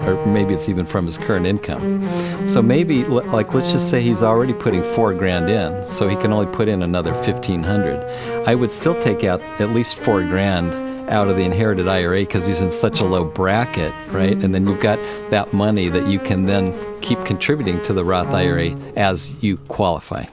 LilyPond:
\new Staff \with { instrumentName = "double bass" } { \time 4/4 \tempo 4 = 102 dis2 gis4 g8 f8 | g4 gis8 fis8 f4 fis8 gis8 | ais4 b4 fis2 | b,4 b4 ais8 gis8 ais4 |
dis'4 d'4 c'4 ais4 | gis4 ais4 dis4 dis'4 | g4 gis2 cis'8 c'8 | ais8 gis8 fis4 gis4 cis4 | }